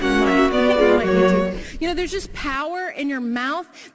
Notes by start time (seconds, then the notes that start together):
0.00 A#3 C#4 F#4 F#5
0.25 E5
0.51 B3 D5
0.75 G#3 F4
1.00 F#3 A#3 F#4 C#5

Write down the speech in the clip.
You might. you might need to. You know, there's just power in your mouth.